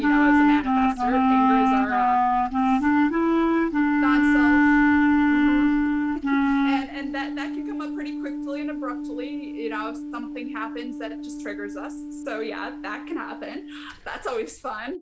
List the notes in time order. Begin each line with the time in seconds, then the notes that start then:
0.00 D4
0.62 C4
0.96 B3
1.10 C4
1.87 B3
2.51 C4
2.80 D4
3.10 E4
3.71 D4
6.22 C#4
6.82 D4